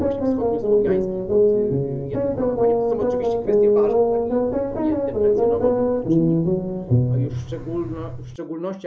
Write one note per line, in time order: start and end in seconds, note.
0.00 0.20 C#4
0.20 0.41 C4
0.41 0.62 A#3
0.62 0.83 G#3
0.86 1.28 F#3
1.28 1.70 G#3
1.70 2.13 C#3
2.13 2.35 C#4
2.37 2.56 B3
2.56 2.99 A#3
3.01 3.22 B3
3.22 3.43 A#3
3.46 3.88 G#3
3.88 4.29 A#3
4.29 4.51 B3
4.52 4.73 C#4
4.75 4.91 D#4
4.91 5.13 C#4
5.13 5.35 G#3
5.37 5.59 A#3
5.60 6.03 B3
6.05 6.45 E3
6.45 6.88 F#3
6.89 7.33 B2